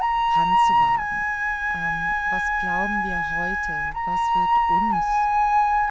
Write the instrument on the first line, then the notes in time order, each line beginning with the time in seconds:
flute
0.00 A#5
0.97 G#5
3.93 A#5
4.91 G#5